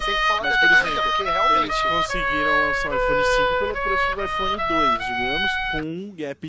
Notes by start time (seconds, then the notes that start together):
0.00 D#5
0.43 F#5
0.83 D#5
1.24 E5
1.68 D#5
2.08 C#5
2.90 B4
3.73 C#5
4.18 D#5
4.57 E5
4.99 F#5